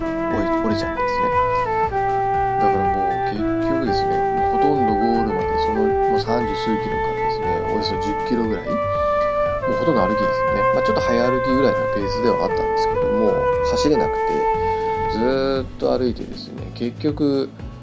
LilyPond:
\new Staff \with { instrumentName = "flute" } { \time 4/4 \tempo 4 = 125 e'2 b'4. a'8 | g'2. e'4 | g'2. a'4 | g'4 a'2.~ |
a'2 d''2 | c''1~ | c''4 b'4 a'4 b'4~ | b'4 a'2. | }